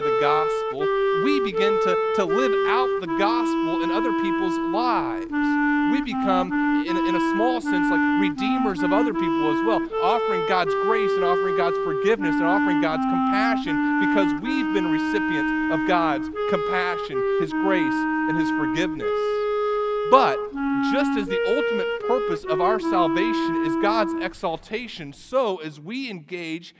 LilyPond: \new Staff \with { instrumentName = "clarinet" } { \time 4/4 \tempo 4 = 79 a'4 g'4 a'4 g'4 | e'2. d'4 | c'8 d'8 e'4 d'4 c'8 d'8 | e'4 a'4 g'2 |
d'4 c'4 d'4 dis'4~ | dis'4. gis'4 g'8 dis'4~ | dis'4 gis'2 cis'4 | ais'4 gis'8 fis'8 e'2 | }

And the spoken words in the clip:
the gospel, we begin to, to live out the gospel in other people's lives. We become, in, in a small sense, like redeemers of other people as well, offering God's grace and offering God's forgiveness and offering God's compassion because we've been recipients of God's compassion, His grace, and His forgiveness. But just as the ultimate purpose of our salvation is God's exaltation, so as we engage